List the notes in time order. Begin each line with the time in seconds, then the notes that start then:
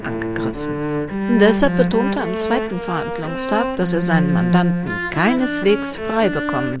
0.00 A2
0.54 D3
1.10 G3
1.64 F3
1.91 G3
2.17 A3
2.70 A#3
3.26 C4
3.78 F3
4.86 F4
5.13 E4
5.39 D4
5.66 C#4
5.97 A3
6.20 D4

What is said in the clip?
angegriffen. Deshalb betonte er am zweiten Verhandlungstag, dass er seinen Mandanten keineswegs frei bekommen